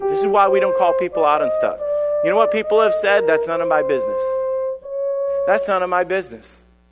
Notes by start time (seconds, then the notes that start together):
0.00 G4
0.44 C5
1.12 D5
1.33 D#5
1.78 D5
2.61 D#5
3.06 A#4
3.48 C5
4.82 C#5